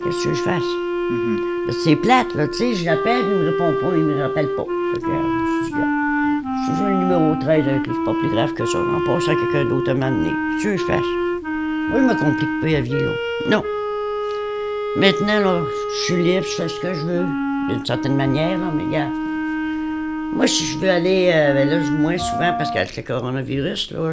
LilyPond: \new Staff \with { instrumentName = "clarinet" } { \time 4/4 \tempo 4 = 84 f'1 | g'2~ g'8 f'8 e'4 | d'4 c'4. d'8 e'4 | f'2 dis'4 f'4 |
dis'2 ais'4 gis'4~ | gis'1 | cis'4 dis'2.~ | dis'2 d'4 ais4 | }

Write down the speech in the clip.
Qu'est-ce que je fasse? Parce que c'est plate, là, tu sais, je l'appelle, puis il me répond pas, il me rappelle pas. Fait que, regarde, je me suis dit, regarde, si j'ai le numéro 13 avec lui, c'est pas plus grave que ça. On passe à quelqu'un d'autre à m'amener. Qu'est-ce que je fasse? Moi, je me complique pas la vie, là. Non. Maintenant, là, je suis libre, je fais ce que je veux, d'une certaine manière, là, mais regarde. Moi, si je veux aller, euh, ben là, moins souvent, parce qu'avec le coronavirus, là,